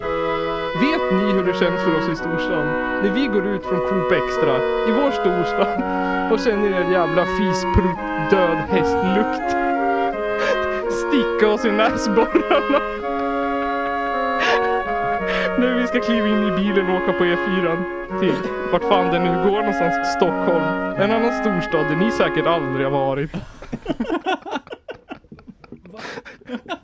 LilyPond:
<<
  \new Staff \with { instrumentName = "flute" } { \time 4/4 \tempo 4 = 83 e''4 dis''4 cis''4 b'4~ | b'4 dis''2 f''4 | fis''8. gis''4~ gis''16 ais''4 gis''4 | fis''4 f''4 dis''4 cis''4 |
dis''2 f''2 | fis''8 f''8 dis''2 cis''4~ | cis''2 fis''4 f''4 | dis''2 cis''2 | }
  \new Staff \with { instrumentName = "oboe" } { \time 4/4 b'2 ais'4 fis'4~ | fis'4 b'2. | ais'8. b'16 cis''2 c''4 | ais'4 gis'8 ais'8 c''4 ais'4 |
gis'8 ais'8 c''4 cis''2~ | cis''2 c''4 gis'4~ | gis'4 ais'8 b'8 cis''8 ais'8 gis'4 | ais'4 gis'2. | }
  \new Staff \with { instrumentName = "clarinet" } { \time 4/4 gis'4 fis'4. e'8 dis'4~ | dis'4 fis'2 gis'4 | cis'4 fis'8 f'8 fis'8 f'8 dis'4 | cis'8 dis'8 f'8 g'8 gis'8 fis'8 f'4 |
dis'4 gis'2. | fis'8 gis'8 ais'4 gis'8 fis'8 f'4~ | f'4 fis'4 cis'8 fis'8 cis'4~ | cis'4 c'4 f'2 | }
  \new Staff \with { instrumentName = "bassoon" } { \time 4/4 e4 b4 fis4 b,4~ | b,4 b4 ais4 gis4 | fis4 cis4 fis4 gis4 | ais8 c'8 cis'4 gis4 ais4 |
c'4 gis4 cis'4. c'8 | ais8 gis8 fis4 gis4 cis4~ | cis4 fis8 gis8 ais8 c'8 cis'4 | fis4 gis4 cis2 | }
>>